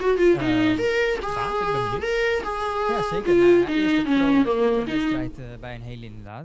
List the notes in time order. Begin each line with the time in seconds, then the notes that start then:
0.00 F#4
0.18 F4
0.40 D#4
0.78 A#4
1.22 G#4
2.02 A#4
2.43 G#4
3.25 F4
3.67 D#4
4.05 C#4
4.45 A#3
4.86 D#4